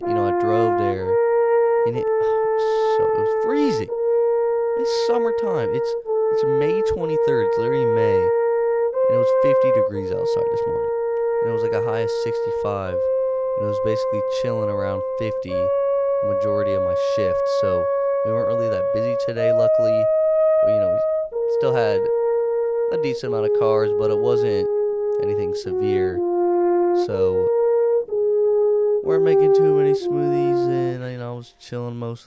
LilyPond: \new Staff \with { instrumentName = "horn" } { \time 4/4 \tempo 4 = 62 f'4 ais'4 a'2 | ais'2~ ais'16 a'4 ais'8.~ | ais'4~ ais'16 c''4 ais'4.~ ais'16~ | ais'4~ ais'16 c''2~ c''8. |
cis''1 | dis''2 ais'2 | gis'2~ gis'8 fis'8 f'4 | ais'4 gis'4 g'4 f'4 | }